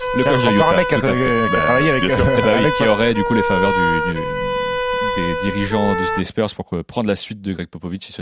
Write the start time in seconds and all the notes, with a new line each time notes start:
0.00 B4
1.04 C#5
2.07 B4
3.14 A#4
4.14 B4
5.69 A4